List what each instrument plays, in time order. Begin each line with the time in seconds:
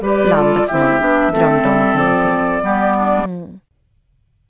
0.00 bassoon G3, clarinet G4, oboe B4, flute D5
0.34 clarinet F4, oboe A4
0.67 bassoon C4, clarinet E4, oboe G4, flute E5
0.99 bassoon B3, clarinet D4
1.31 bassoon A3, clarinet C4, oboe A4
1.62 bassoon G3
1.95 bassoon F3, flute D5
2.61 bassoon G3, clarinet B3, oboe G4
2.96 oboe D4